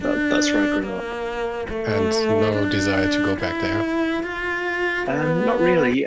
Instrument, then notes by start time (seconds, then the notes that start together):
cello
0.00 D4
0.82 A#3
1.69 A3
2.53 D4
3.39 E4
4.23 F4
5.07 B3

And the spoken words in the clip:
That that's where I grew up. And no desire to go back there. Um, not really.